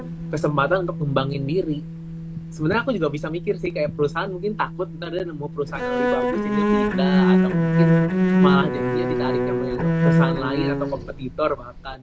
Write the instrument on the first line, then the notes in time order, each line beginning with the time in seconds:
cello
0.00 E3
5.78 B3
6.33 G#3
6.92 F#3
7.51 E3
8.08 F#3
8.63 B2
9.78 E3
10.37 C#3